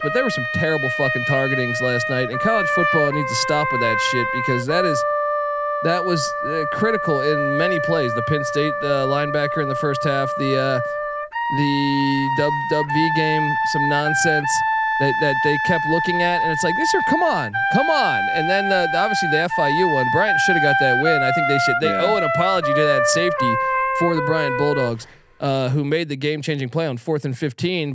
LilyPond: \new Staff \with { instrumentName = "trumpet" } { \time 4/4 \tempo 4 = 77 dis''2. d''4 | c''2 d''2~ | d''1~ | d''2~ d''8 ais''4.~ |
ais''8 a''4. g''8 a''4.~ | a''2~ a''8 g''4.~ | g''4 a''4 g''4 f''4 | e''4 d''4 c''4 b'4 | }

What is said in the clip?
But there were some terrible fucking targetings last night, and college football needs to stop with that shit because that is that was uh, critical in many plays. The Penn State uh, linebacker in the first half, the uh, the dub dub V game, some nonsense that that they kept looking at, and it's like these are come on, come on, and then uh, the, obviously the FIU one, Bryant should have got that win. I think they should they Yeah. owe an apology to that safety for the Bryant Bulldogs. Uh, who made the game-changing play on fourth and fifteen?